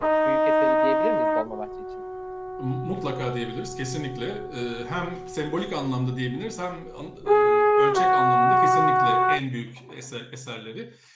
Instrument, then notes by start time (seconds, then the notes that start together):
trombone
0.02 D#4
1.45 F#4
7.26 G#4
7.95 F#4